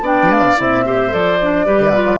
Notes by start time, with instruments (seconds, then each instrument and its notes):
0.00 bassoon B3, clarinet D4, oboe D5, flute G5
0.31 flute F5
0.56 bassoon C4, clarinet E4, flute E5
0.85 clarinet G4, oboe C5
1.09 bassoon F3, clarinet A4, flute D5
1.41 clarinet D4
1.65 bassoon G3, clarinet G4, oboe B4
1.93 clarinet F4